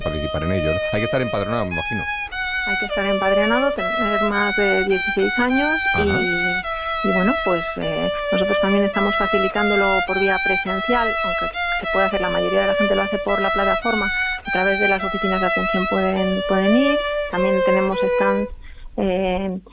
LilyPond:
\new Staff \with { instrumentName = "violin" } { \time 4/4 \tempo 4 = 104 dis''2. gis''4 | fis''4 d''4. e''4 fis''8~ | fis''8 g''8 fis''8 g''4 fis''4 e''8~ | e''4. d''2 e''8~ |
e''8 f''4 g''4 e''4. | f''8 e''8 d''2 e''4 | fis''4 g''4 e''2 | d''2 c''4 b'4 | }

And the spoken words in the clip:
participar en ellos. Hay que estar empadronado, me imagino. Hay que estar empadronado, tener más de 16 años y, y, bueno, pues eh, nosotros también estamos facilitándolo por vía presencial, aunque se puede hacer, la mayoría de la gente lo hace por la plataforma, a través de las oficinas de atención pueden, pueden ir. También tenemos stands eh,